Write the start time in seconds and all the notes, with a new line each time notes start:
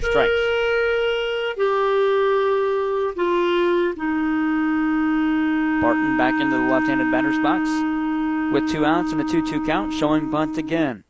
0.02 A#4
1.56 G4
3.15 F4
3.96 D#4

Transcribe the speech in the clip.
strikes. Barton back into the left handed batter's box with two outs and a 2 2 count, showing bunt again.